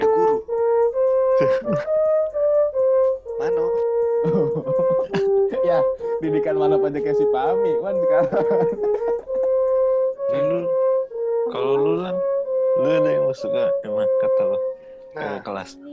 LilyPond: \new Staff \with { instrumentName = "horn" } { \time 4/4 \tempo 4 = 130 a'4 ais'4 c''4. d''8 | dis''4 d''4 c''4 ais'4~ | ais'2 c''4 g'4 | c''4 ais'8 gis'8 g'4 gis'4 |
ais'4 c''4 ais'4 gis'8 ais'8 | c''2 cis''4 c''4 | ais'4 gis'4 cis''4 c''4~ | c''4 cis''4 c''2 | }